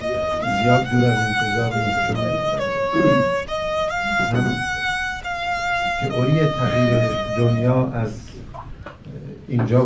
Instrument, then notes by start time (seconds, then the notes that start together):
violin
0.00 D#5
0.43 F5
0.85 F#5
1.70 F5
2.15 D#5
2.58 C#5
3.48 D#5
3.90 F5
4.34 F#5
5.24 F5
6.09 D#5